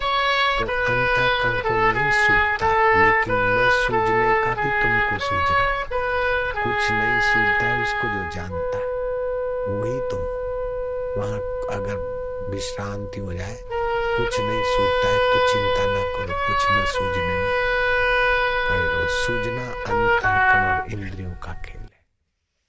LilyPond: \new Staff \with { instrumentName = "oboe" } { \time 4/4 \tempo 4 = 92 cis''4 b'4. a'8 gis'4 | a'4 b'4 a'4 gis'4 | cis''4 b'4 gis'2~ | gis'4 b'2.~ |
b'1~ | b'4 ais'4 b'2~ | b'4 cis''4 b'2~ | b'2~ b'8 ais'8 fis'4 | }